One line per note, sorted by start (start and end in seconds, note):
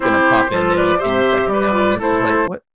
0.00 0.45 C4
0.00 0.48 E4
0.00 0.51 G4
0.00 0.74 C5
0.50 1.01 F3
0.50 0.98 F4
0.50 0.76 A4
0.76 0.98 B4
0.76 1.00 D5
0.98 1.47 C3
0.98 1.71 G4
0.98 1.48 C5
0.98 1.49 E5
1.47 1.97 G3
1.47 1.98 B4
1.47 1.99 D5
1.71 1.96 F4
1.98 2.48 A3
1.98 2.48 E4
1.98 2.48 A4
1.98 2.48 C5